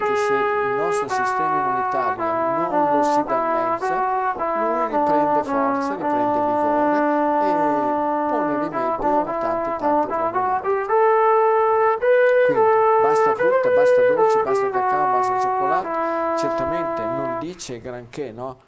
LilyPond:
\new Staff \with { instrumentName = "trombone" } { \time 4/4 \tempo 4 = 110 gis'2 fis'2 | e'4 d'4 e'4 fis'4 | e'4 d'4 cis'4 d'4~ | d'1 |
e'8 d'8 e'4 d'8 e'8 fis'8 g'8 | a'2 b'4 a'4~ | a'8 b'16 c''16 b'4 a'8 g'8 fis'4~ | fis'4 e'2. | }